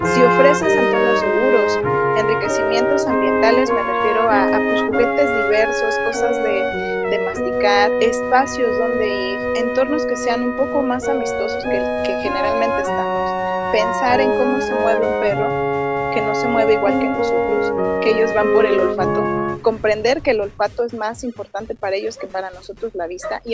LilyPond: <<
  \new Staff \with { instrumentName = "trumpet" } { \time 4/4 \tempo 4 = 98 c''4 dis''8 cis''8 c''4 ais'4~ | ais'4 c''4 cis''4 dis''4 | f''4 gis''4 fis''4. e''8 | dis''1~ |
dis''2 fis''4 gis''4~ | gis''4 ais''2 gis''4~ | gis''8 fis''8 f''2.~ | f''4 dis''2 cis''4 | }
  \new Staff \with { instrumentName = "horn" } { \time 4/4 gis'4 ais'4 gis'2 | g'4 gis'4 ais'4 gis'4~ | gis'2 cis''4 ais'4 | b'1~ |
b'2 cis''4 dis''4 | cis''1 | c''4 gis'2. | ais'2 gis'8 fis'8 f'4 | }
  \new Staff \with { instrumentName = "trombone" } { \time 4/4 f'4 dis'2 f'4 | dis'2 f'4 dis'4 | cis'2. fis'4~ | fis'1~ |
fis'1 | f'4 fis'4. f'8 dis'8 cis'8 | dis'4 cis'2.~ | cis'2 c'4 gis4 | }
  \new Staff \with { instrumentName = "tuba" } { \time 4/4 f4 g4 gis4 cis4 | cis'4 c'4 ais4 c'4 | cis'2 ais4 fis4 | b1~ |
b2 ais4 b4 | cis'4 fis2 gis4~ | gis4 cis2 cis'8 c'8 | ais8 gis8 fis4 gis4 cis4 | }
>>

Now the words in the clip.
Si ofreces entornos seguros, enriquecimientos ambientales, me refiero a, pues, juguetes diversos, cosas de, masticar, espacios donde ir, entornos que sean un poco más amistosos que el que generalmente estamos. Pensar en cómo se mueve un perro, que no se mueve igual que nosotros, que ellos van por el olfato, comprender que el olfato es más importante para ellos que para nosotros la vista y